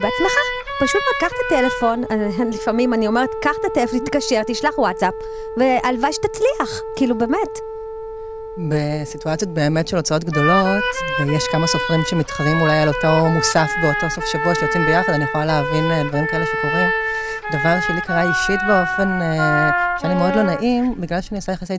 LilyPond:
\new Staff \with { instrumentName = "oboe" } { \time 4/4 \tempo 4 = 93 b'4 cis''4 b'4 a'4~ | a'1~ | a'1~ | a'1 |
d''8 b'8 c''8 b'4. cis''4 | b'8 a'8 gis'4 a'2 | b'4 a'2 gis'4 | fis'2 f'4 cis'4 | }